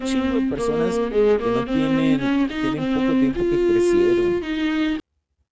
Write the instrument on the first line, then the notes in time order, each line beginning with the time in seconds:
viola
0.00 C4
0.57 A#3
1.11 G#3
1.39 A#3
1.67 C4
2.19 C#4
2.49 D#4
2.76 C4
3.35 F4
4.42 D#4